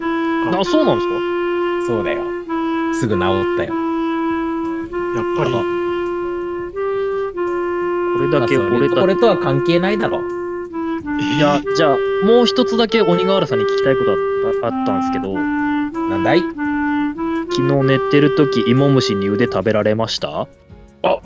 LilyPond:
\new Staff \with { instrumentName = "clarinet" } { \time 4/4 \tempo 4 = 98 e'4 f'2. | e'4 f'4 e'2 | f'2. g'4 | f'1~ |
f'4. e'8 d'4 g'4~ | g'4 a'4 g'2 | c'4 d'4 e'4 d'4 | e'8 f'8 g'2. | }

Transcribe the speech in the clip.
ああ、そうなんですか？そうだよ。すぐ治ったよ。やっぱり、あこれだけ俺たこれとは関係ないだろ。えー。いや、じゃあ、もう一つだけ鬼瓦さんに聞きたいことあったあったんですけど、なんだい？昨日寝てるとき、芋虫に腕食べられました？あ